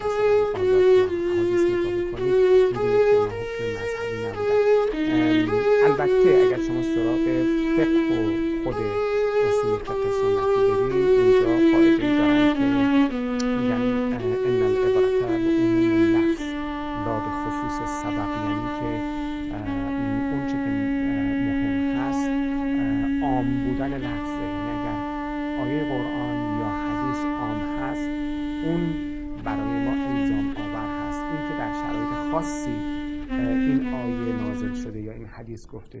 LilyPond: \new Staff \with { instrumentName = "viola" } { \time 4/4 \tempo 4 = 55 gis'8 fis'8 f'4 fis'8 gis'8 ais'4 | gis'8 dis'8 gis'8 fis'8 e'2 | gis'4 g'4 fis'8 e'8 d'8 cis'8 | b4 fis'4 e'4 d'4~ |
d'2 cis'2~ | cis'2 d'2~ | d'2. cis'4 | d'2~ d'8 c'8 b4 | }